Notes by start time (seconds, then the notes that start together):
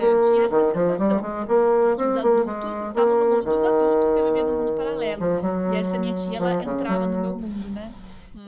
0.00 A#3
0.50 D#3
0.74 F3
0.98 G3
1.21 G#3
1.48 A#3
1.97 C4
2.21 A#3
2.45 G#3
2.94 A#3
3.44 D#3
5.20 F3
5.41 F#3
6.38 F3
6.64 C#3
6.87 F#3